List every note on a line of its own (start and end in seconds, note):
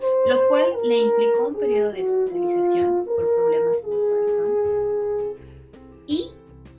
0.00 0.74 C5
0.74 1.51 A#4
1.53 1.92 G#4
1.92 2.30 F#4
2.30 3.06 F4
3.06 3.83 A#4
3.83 5.37 G#4